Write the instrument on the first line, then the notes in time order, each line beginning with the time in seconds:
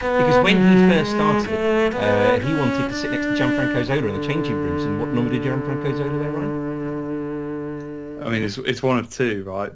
cello
0.01 B3
0.46 F#3
0.96 G#3
1.46 A3
1.92 B3
2.42 C#4
2.90 D4
3.88 D3